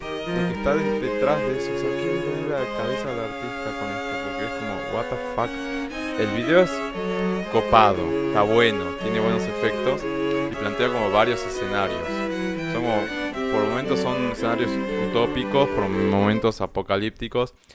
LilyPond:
<<
  \new Staff \with { instrumentName = "violin" } { \time 4/4 \tempo 4 = 117 dis''4 ais'4 c''4 cis''4~ | cis''4 dis''4 f''2~ | f''2~ f''8 fis''4 gis''8 | fis''8 e''4 dis''2 cis''8~ |
cis''4. dis''2 cis''8~ | cis''8 e''2 dis''4 e''8 | fis''8 g''8 fis''4 e''4 d''4 | c''2 b'4 a'8 b'16 c''16 | }
  \new Staff \with { instrumentName = "violin" } { \time 4/4 ais'2 gis'2~ | gis'4 c''4 cis''2~ | cis''2.~ cis''8 dis''8~ | dis''4 cis''4. c''4 gis'8~ |
gis'8 cis''2 c''4 gis'8~ | gis'8 cis''2 b'4.~ | b'4 c''8 d''8 g'4 a'8 b'8 | e'4 a'8 fis'8 g'2 | }
  \new Staff \with { instrumentName = "viola" } { \time 4/4 g'8 f'8 dis'2 f'4~ | f'4 gis'2.~ | gis'2~ gis'8 cis'4 dis'8~ | dis'8 e'8 gis'8 a'4 gis'8 fis'8 e'8~ |
e'8 gis'4 a'4 gis'8 fis'8 e'8~ | e'8 gis'4 fis'2 e'8~ | e'4. d'8 c'4. b8 | c'4 d'2 e'8 c'8 | }
  \new Staff \with { instrumentName = "cello" } { \time 4/4 dis8 f8 g4 gis4 cis4~ | cis4 gis4 cis'2~ | cis'4. b4 ais4 c'8~ | c'8 cis'4 fis4 gis4 cis8~ |
cis8 cis'4 fis4 gis4 cis8~ | cis8 cis'8 b8 ais4 b8 a8 g8 | fis8 e8 a8 b8 c'4 fis8 gis8 | a8 g8 fis8 d8 g8 a8 c'8 a8 | }
>>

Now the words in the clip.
lo que está de- detrás de eso. O sea, quiero entender la cabeza del artista con esto, porque es como, what the fuck. El video es copado, está bueno, tiene buenos efectos y plantea como varios escenarios. Son como, por momentos son escenarios utópicos, por momentos apocalípticos.